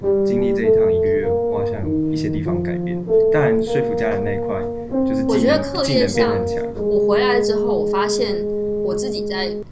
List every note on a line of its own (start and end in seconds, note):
0.01 0.62 G3
0.62 1.22 A3
1.22 1.82 A#3
1.82 2.44 D#3
2.45 3.06 F3
3.07 3.67 A3
3.67 4.89 A#3
4.91 5.51 C4
5.51 6.12 C#4
6.14 6.75 A#3
6.77 9.63 G#3